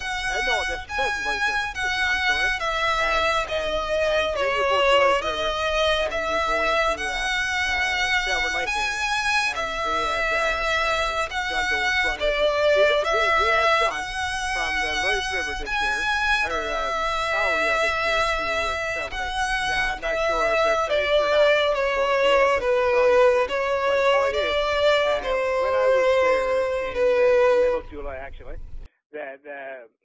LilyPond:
\new Staff \with { instrumentName = "violin" } { \time 4/4 \tempo 4 = 69 fis''4 gis''4 fis''4 e''4 | dis''4 cis''4 dis''4 e''4 | fis''2 gis''4 e''4~ | e''4 fis''4 d''4 e''4 |
fis''2 gis''4 e''4~ | e''2 fis''4 e''4 | d''4 cis''4 b'4 cis''4 | d''4 c''2 b'4 | }